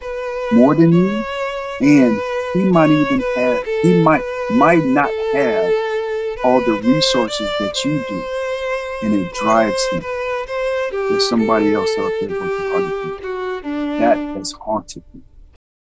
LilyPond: \new Staff \with { instrumentName = "violin" } { \time 4/4 \tempo 4 = 132 b'2 cis''2 | b'2 cis''4 b'4 | a'4 b'2 a'4~ | a'2 b'4 c''4 |
d''4 c''2.~ | c''8 b'8 c''4 b'4 c''4 | g'4 a'2 g'4~ | g'4 fis'4 d'2 | }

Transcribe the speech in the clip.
more than you, and he might even have he might might not have all the resources that you do, and it drives him. There's somebody else out there working harder than you. That has haunted me.